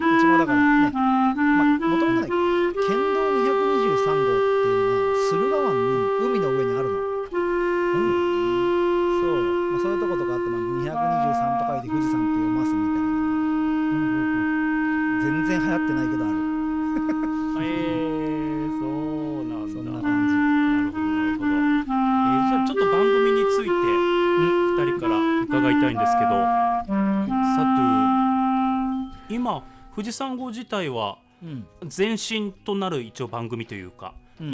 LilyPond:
\new Staff \with { instrumentName = "clarinet" } { \time 4/4 \tempo 4 = 66 e'8 d'8 c'8 d'8 e'8 f'8 g'4~ | g'1 | f'1 | ais4 dis'2.~ |
dis'1~ | dis'2 d'4 dis'8 d'8 | c'4 g'4 f'4. e'8 | d'8 ais4 g8 c'2 | }